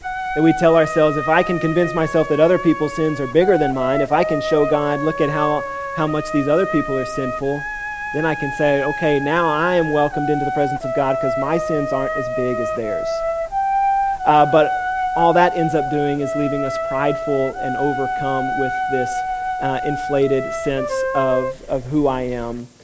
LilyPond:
\new Staff \with { instrumentName = "flute" } { \time 4/4 \tempo 4 = 89 fis''4 dis''2 cis''4~ | cis''4 fis''8 e''8 dis''4 cis''4~ | cis''4 dis''2 gis''4~ | gis''2. fis''4 |
e''4 dis''2 e''4 | g''4 fis''2. | e''2 fis''2~ | fis''2 e''8. d''16 c''4 | }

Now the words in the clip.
That we tell ourselves, if I can convince myself that other people's sins are bigger than mine, if I can show God, look at how, how much these other people are sinful, then I can say, okay, now I am welcomed into the presence of God because my sins aren't as big as theirs. Uh, but all that ends up doing is leaving us prideful and overcome with this uh, inflated sense of, of who I am,